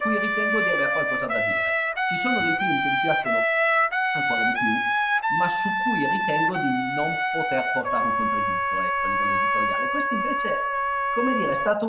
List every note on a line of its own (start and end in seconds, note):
0.00 1.28 D5
1.28 1.94 E5
1.96 2.59 F#5
2.59 3.24 G5
3.24 3.90 E5
3.91 4.55 F#5
4.55 5.20 G#5
5.22 6.52 A5
6.53 7.83 F#5
7.83 11.75 C#5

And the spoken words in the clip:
cui ritengo di avere qualcosa da dire. Ci sono dei film che mi piacciono ancora di più, ma su cui ritengo di non poter portare un contributo ecco, a livello editoriale. Questo invece, come dire, è stato